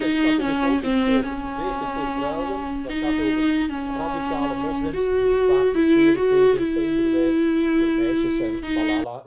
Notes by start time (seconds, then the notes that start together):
0.00 D#4
0.39 C#4
0.83 C4
1.23 C#4
2.89 D#4
3.69 C#4
4.93 F#4
5.74 E4
6.16 F#4
6.58 E4
8.62 D#4